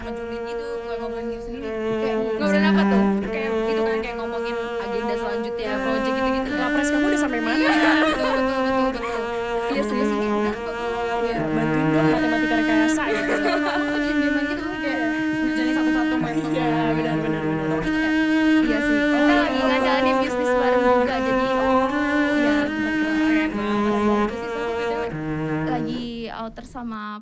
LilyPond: \new Staff \with { instrumentName = "cello" } { \time 4/4 \tempo 4 = 74 ais2 a4 g4 | a4 ais2 c'4 | d'4 dis'4 c'4 ais4 | gis4 ais4 dis4 dis'4 |
d'2 dis'2 | dis2 dis'4 d'4 | c'4 b4 c'4 d'4 | dis'4 gis4 ais4 dis4 | }